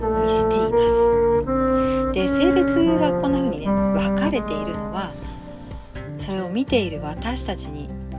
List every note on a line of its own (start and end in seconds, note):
0.00 0.70 A3
0.70 1.42 A#3
1.45 2.16 C4
2.16 2.84 C#4
2.84 3.56 F3
3.64 4.32 G3
4.32 5.04 G#3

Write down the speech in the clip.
見せています。で性別がこんな風にね分かれているのはそれを見ている私たちに、